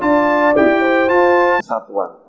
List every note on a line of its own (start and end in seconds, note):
0.00 0.55 D4
0.00 0.54 F4
0.00 0.79 D5
0.00 0.55 A5
0.55 1.10 E4
0.55 1.08 G4
0.55 1.09 G5
0.79 1.60 C5
1.08 1.60 F4
1.08 1.60 A5